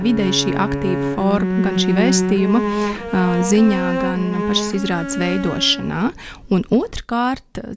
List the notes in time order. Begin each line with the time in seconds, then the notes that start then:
0.00 C#3
1.18 F#3
2.36 G#3
2.96 A#3
3.56 C4
4.14 G#3
4.73 C#4